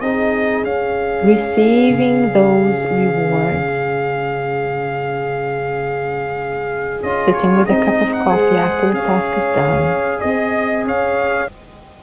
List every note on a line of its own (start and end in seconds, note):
0.00 0.63 C4
0.00 0.65 D#4
0.00 8.27 G#4
0.00 0.64 D#5
0.63 1.89 C#4
0.63 7.03 C#4
0.63 7.02 F5
1.89 6.99 C#3
7.02 7.66 C#4
7.02 7.67 F4
7.02 7.33 D#5
7.33 7.64 C#5
7.65 8.31 C4
7.65 8.29 D#4
7.65 8.13 D#5
8.13 8.93 F#5
8.27 8.92 G#3
8.27 11.48 G#4
8.27 8.91 C5
8.92 10.20 C#4
8.92 10.19 C#5
8.92 10.20 F5
10.19 10.84 C4
10.19 10.83 D#5
10.19 10.84 D#5
10.84 11.48 C#4
10.84 11.48 C#5
10.84 11.48 F5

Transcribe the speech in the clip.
receiving those rewards. Sitting with a cup of coffee after the task is done.